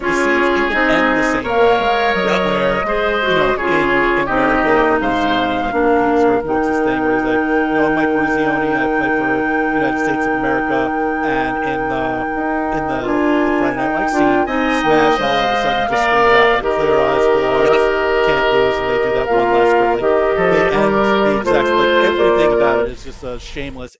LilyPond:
<<
  \new Staff \with { instrumentName = "flute" } { \time 4/4 \tempo 4 = 84 cis''4 dis''4 f''4 dis''4~ | dis''4 cis''4 dis''4 f''4~ | f''4 g''2.~ | g''1~ |
g''2~ g''16 gis''4 g''8.~ | g''16 gis''8 g''8 f''2 dis''8.~ | dis''2. f''4 | dis''4 d''4 c''4 d''4 | }
  \new Staff \with { instrumentName = "oboe" } { \time 4/4 gis'2 cis''2 | c''4 gis'4 g'4 c''4 | ais'1~ | ais'1~ |
ais'1~ | ais'16 dis''2 d''4 ais'8.~ | ais'1~ | ais'8 a'8 ais'4 c''4. ais'8 | }
  \new Staff \with { instrumentName = "clarinet" } { \time 4/4 f'4 dis'4 ais'2 | gis'8 fis'8 f'4 dis'2 | d'4 dis'2.~ | dis'1~ |
dis'2~ dis'16 f'4 dis'8 f'16~ | f'16 dis'4 c''4 ais'4 g'8.~ | g'2. f'4 | g'2 f'2 | }
  \new Staff \with { instrumentName = "bassoon" } { \time 4/4 cis'4 c'4 ais8 gis8 fis4 | gis4 cis4 c'8 ais8 gis4 | ais4 dis2.~ | dis1~ |
dis4~ dis16 dis'4 d'4 dis'8 d'16~ | d'16 c'8 ais8 gis4 ais4 dis8.~ | dis2. ais4 | dis8 f8 g4 a4 ais4 | }
>>